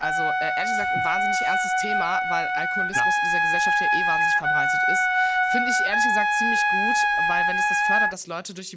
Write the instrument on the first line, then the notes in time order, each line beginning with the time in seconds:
trumpet
0.00 F#5
2.92 G#5
4.42 F#5
5.90 G#5